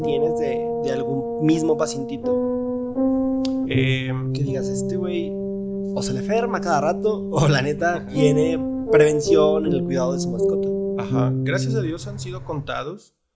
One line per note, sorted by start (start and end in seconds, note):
0.00 2.22 A#3
2.23 2.95 B3
2.95 3.69 C4
3.73 4.46 C3
4.46 8.14 G3
8.14 8.87 C4
8.87 9.24 A3
9.25 9.62 G3
9.66 10.37 F3
10.37 11.09 G3
11.09 11.84 C3